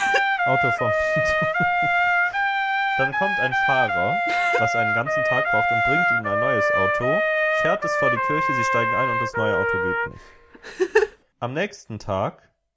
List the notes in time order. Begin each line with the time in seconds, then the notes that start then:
0.00 G5
0.38 F5
0.78 D#5
1.53 F5
2.32 G5
3.11 G#5
3.51 G5
3.88 F5
5.05 D#5
5.44 F5
6.23 D5
7.00 D#5
7.81 D5
8.16 C5
9.33 A#4